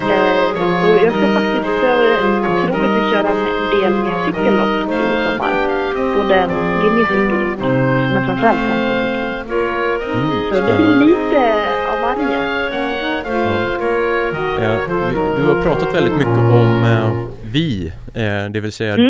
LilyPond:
<<
  \new Staff \with { instrumentName = "oboe" } { \time 4/4 \tempo 4 = 111 c''4 cis''4 dis''4 c''4~ | c''8 cis''8 dis''4 c''4. cis''8 | dis''4 f''4 g''8 f''8 dis''4 | d''2 c''4. f''8~ |
f''4. cis''4 dis''4 f''8~ | f''8 dis''2 f''4 fis''8~ | fis''8 f''4 cis''4 dis''8 cis''8 c''8 | ais'4 c''4 ais'2 | }
  \new Staff \with { instrumentName = "clarinet" } { \time 4/4 gis'2 ais'4 gis'4~ | gis'4 ais'4 gis'2 | ais'4 c''4 g'2 | gis'4 g'8 f'8 dis'4 c''4~ |
c''4. ais'4. gis'4~ | gis'4. c''4 cis''4.~ | cis''8 c''4 ais'2 a'8 | ais'4. a'8 f'2 | }
  \new Staff \with { instrumentName = "saxophone" } { \time 4/4 dis'4 f'4 dis'2 | f'4 dis'2 f'4 | dis'2 d'4 c'4~ | c'4 b4 c'2~ |
c'4. f'4 dis'4 cis'8~ | cis'8 dis'4 gis'2 cis'8 | dis'8 f'2 fis'4 f'8 | dis'8 f'8 fis'8 f'16 dis'16 cis'2 | }
  \new Staff \with { instrumentName = "double bass" } { \time 4/4 gis4 f4 g4 gis4 | g8 f8 g4 gis4 g8 f8 | g4 a4 b4 c'4 | f4 g4 c4. a8~ |
a4. ais4 c'4 cis'8~ | cis'8 c'4 gis4 cis'4 ais8~ | ais8 a4 ais4 dis4 f8 | fis8 f8 dis8 f8 ais,2 | }
>>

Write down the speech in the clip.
Uh, så jag ska faktiskt uh, troligtvis köra en, en del mer cykellopp i sommar. Både eh, linjecykel och men framförallt tempocykling. Mm, Så det blir lite av varje faktiskt. Ja. Vi- du har pratat väldigt mycket om eh, vi, eh, det vill säga Mm.